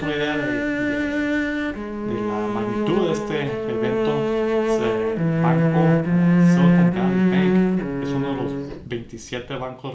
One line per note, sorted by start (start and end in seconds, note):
0.00 1.74 D4
1.74 3.46 G#3
3.46 5.17 A3
5.17 6.04 E3
6.05 6.92 F3
6.92 7.79 F#3
7.82 8.69 C#3